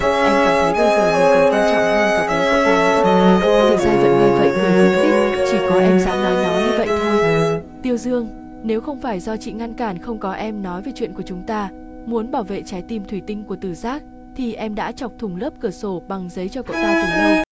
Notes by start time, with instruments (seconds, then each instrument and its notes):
0.00 cello C#4, horn G#4 C#5, violin E5
0.74 cello C4, horn D#5, violin G#5
1.13 horn C#5
1.51 horn D#5, violin F#5
2.27 cello C#4, horn C#5, violin E5
2.64 horn A4
3.03 cello F#3, violin D#5
3.40 cello G#3, horn G#4 C5
3.60 horn F#4
3.78 cello C#3, horn F4 G#4, violin C#5
4.53 cello F#3, horn F#4 A#4
4.95 cello G#3, horn B4
5.32 cello A#3, horn C#5
5.69 cello F#3
6.06 cello B3, horn B4, violin D#5
6.47 cello A3
6.84 cello G#3, horn G#4, violin E5
7.22 cello E3
7.58 cello B3, horn D#4, violin F#5
16.71 cello E4, horn E4, violin G#5
17.08 cello D#4, horn D#4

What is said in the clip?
Em cảm thấy bây giờ mình còn quan trọng hơn cả bố cậu ta nữa. Từ giai vận nghe vậy cười khúc khích, chỉ có em dám nói nó như vậy thôi. Tiêu dương nếu không phải do chị ngăn cản không có em nói về chuyện của chúng ta, muốn bảo vệ trái tim thủy tinh của tử giác, thì em đã chọc thủng lớp cửa sổ bằng giấy cho cậu ta từ lâu,